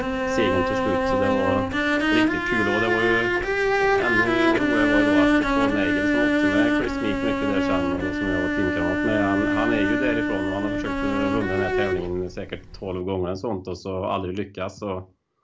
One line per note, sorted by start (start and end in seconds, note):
0.00 1.71 C4
1.72 2.00 D4
2.01 2.27 D#4
2.27 3.41 F4
3.43 4.00 G4
4.01 4.27 F4
4.27 4.55 E4
4.58 5.43 D4
5.43 5.69 C#4
5.69 6.83 D4
6.85 7.99 C#4
8.00 10.84 D4
10.84 11.41 C#4
11.41 11.98 F#4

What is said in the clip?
segern till slut så det var riktigt kul och det var ju ännu roligare var ju då att Paul Nagel som åkte med Chris Meek mycket där sen och som jag var teamkamrat med han, han, är ju därifrån och han har försökt vinna den här tävlingen säkert 12 gånger en sånt och så aldrig lyckats så,